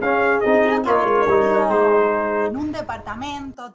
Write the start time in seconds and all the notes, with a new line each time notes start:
0.00 C#4 G#4 F5
0.40 C4 D#4 D#5
0.85 A#3 F4 A#4 C#5
1.03 G#3
1.27 G3 D#4
1.68 G#3 G#4 C5